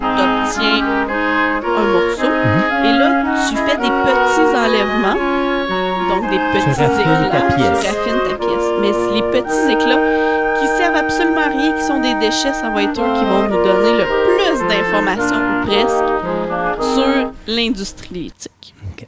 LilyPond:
<<
  \new Staff \with { instrumentName = "flute" } { \time 4/4 \tempo 4 = 111 gis'4. ais'8 c''4 cis''4 | dis''4 f''4 fis''8 dis''8 fis''4~ | fis''8 gis''2 ais''4 gis''8~ | gis''8 fis''4 f''4 dis''4 d''8~ |
d''4. g''2~ g''8~ | g''1 | f''8 dis''8 d''4 c''2 | ais'4 g'4 gis'2 | }
  \new Staff \with { instrumentName = "oboe" } { \time 4/4 dis'4 f'8 g'8 gis'4 ais'4 | gis'2 fis'8 gis'8 ais'4~ | ais'8 dis''4 cis''2 c''8~ | c''8 ais'4 gis'8 ais'8 c''4 ais'8~ |
ais'1~ | ais'1 | c''4 ais'2 a'4 | f'4 dis'4. d'8 dis'4 | }
  \new Staff \with { instrumentName = "clarinet" } { \time 4/4 c'4 cis'4 dis'4 f'4 | dis'4 cis'2 fis'4~ | fis'4. f'4 fis'8 f'8 dis'8~ | dis'8 cis'8 dis'8 f'8 g'8 gis'8 fis'8 f'8~ |
f'4. dis'2~ dis'8~ | dis'2.~ dis'8 d'8 | c'4 f'4 g'4 f'8 dis'8 | d'4 ais4 gis8 ais8 c'4 | }
  \new Staff \with { instrumentName = "bassoon" } { \time 4/4 gis,4 gis2 ais4 | c'4 cis'4 dis'8 e'8 cis'8 b8 | ais8 b8 gis8 cis'4 fis4 gis8~ | gis8 ais8 c'8 cis'4 gis4 ais8~ |
ais8 ais,4 dis2~ dis8~ | dis2 dis'2 | a4 ais4 dis4 f4 | ais,4 dis4 f4 dis4 | }
>>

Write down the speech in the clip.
tu obtiens un morceau, Mhm. et là, tu fais des petits enlèvements, donc des petits éclats. Tu raffines ta pièce. Mais les petits éclats qui servent absolument à rien, qui sont des déchets, ça va être eux qui vont nous donner le plus d'informations, ou presque, sur l'industrie lithique.